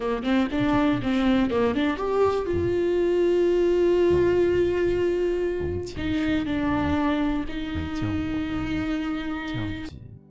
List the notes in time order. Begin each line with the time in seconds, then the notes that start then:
0.00 A#3
0.23 C4
0.51 D4
1.02 C4
1.50 A#3
1.74 D4
1.97 G4
2.45 F4
5.97 D#4
6.45 D4
7.48 D#4